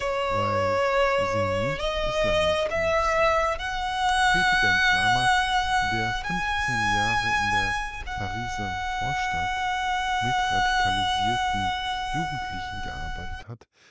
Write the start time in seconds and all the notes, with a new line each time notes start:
0.00 C#5
1.78 D#5
2.70 E5
3.58 F#5
6.23 G#5
8.06 F#5